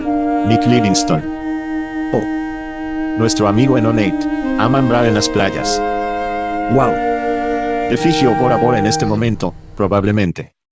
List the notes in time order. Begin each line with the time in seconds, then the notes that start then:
0.00 A#3 D4 A#4 F5
1.19 D#4 G5
3.56 D4
4.41 C4 C5
5.00 A#3
5.58 G#3 F5
6.77 A#3 D4 A#4
7.95 D#3 A#3 G5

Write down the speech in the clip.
Nick Livingston. Oh. Nuestro amigo en Onate. Ama ambrar en las playas. Wow. Refugio Bora Bora en este momento, probablemente.